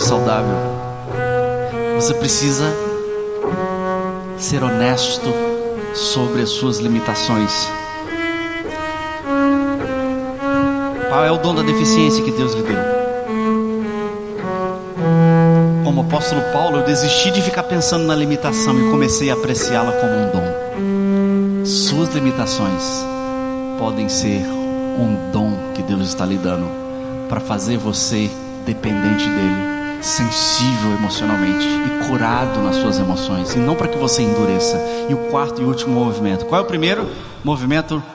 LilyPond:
\new Staff \with { instrumentName = "double bass" } { \time 4/4 \tempo 4 = 52 b,4 b8 ais8 gis4 fis4 | b8 ais8 gis4 dis'4 e'8 dis'8 | cis'8 c'8 cis'8 b8 a4 b8 a8 | gis8 fis8 e4 b2 |
a4 b4 g4 c'4~ | c'1~ | c'4 d'4 dis'4 d'4 | c'4 ais2. | }